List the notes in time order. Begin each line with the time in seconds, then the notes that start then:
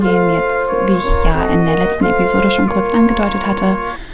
0.00 A3 F4 C5 F5
0.67 A#3 C#5
1.01 C#4 A#4
1.32 C4 F#4 A4 D#5
1.64 A#3 A#4
1.99 A3 F4 C5 F5
2.67 A#3 A#4 C#5